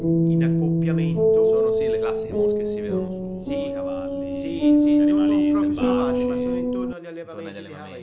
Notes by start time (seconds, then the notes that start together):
0.00 E3
1.15 A3
2.32 G#3
2.88 F#3
3.46 C#4
4.59 D4
5.80 B3